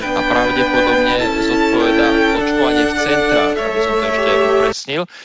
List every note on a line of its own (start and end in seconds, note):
0.00 1.21 B3
0.00 1.18 D4
0.00 1.18 B4
0.00 1.18 G5
1.18 2.39 C#4
1.18 2.36 E4
1.18 2.95 A4
1.18 1.77 A5
1.79 2.38 G5
2.36 2.95 D4
2.36 3.57 D4
2.36 3.55 F#5
2.96 4.13 A4
2.96 3.55 D5
3.55 4.73 A3
3.55 4.73 C#5
3.55 4.73 E5
4.16 4.73 G4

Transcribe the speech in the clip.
a pravdepodobne zodpoveda očkovanie v centrách, aby som to ešte upresnil,